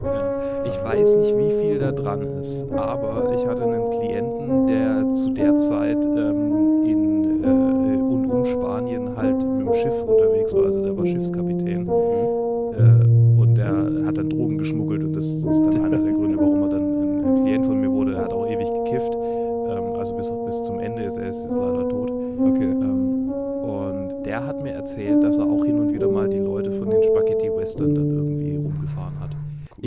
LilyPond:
\new Staff \with { instrumentName = "tuba" } { \time 4/4 \tempo 4 = 67 cis'4 gis4 cis4 cis'8 b8 | ais4 c'4 d'4~ d'16 dis'8.~ | dis'16 c'4 b4 c'8 ais8 a8 g16~ | g16 f4 ais4 ais,4 dis8.~ |
dis4~ dis16 dis'4 d'4 c'8.~ | c'16 ais2.~ ais8. | b4 c'4 cis'2 | d'4 g4 a4 d4 | }